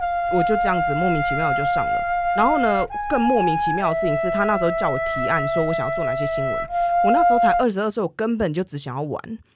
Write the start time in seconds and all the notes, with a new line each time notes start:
0.00 F5
2.89 G#5
3.81 E5
6.67 F5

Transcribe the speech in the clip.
我就这样子莫名其妙就上了。然后呢，更莫名其妙的事情是他那时候叫我提案，说我想要做哪些新闻。我那时候才二十二岁，我根本就只想要玩。